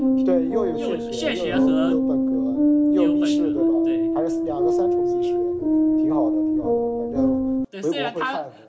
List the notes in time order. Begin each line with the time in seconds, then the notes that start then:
0.00 C4
0.49 A#3
1.53 C4
2.54 D4
3.56 E4
4.56 F4
5.61 D#4
6.63 A#3
7.15 C4